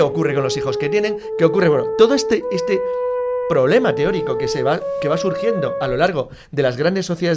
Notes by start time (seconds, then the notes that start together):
0.00 G#4
1.21 A4
2.40 B4
3.62 A4
4.78 C#5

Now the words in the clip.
ocurre con los hijos que tienen, qué ocurre, bueno, todo este, este problema teórico que se va que va surgiendo a lo largo de las grandes sociedades